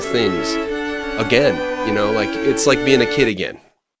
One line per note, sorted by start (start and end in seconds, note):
0.00 0.69 C#4
0.00 0.35 F#4
0.00 1.30 A4
0.00 0.67 E5
0.35 0.67 E4
0.67 1.97 D4
0.67 1.00 D4
0.67 1.35 F#5
1.00 1.33 C#4
1.33 1.97 B3
1.33 2.32 B4
1.33 2.65 G5
1.97 2.63 C#4
1.97 2.64 E4
2.32 3.28 A4
2.64 3.28 D4
2.64 3.28 F#5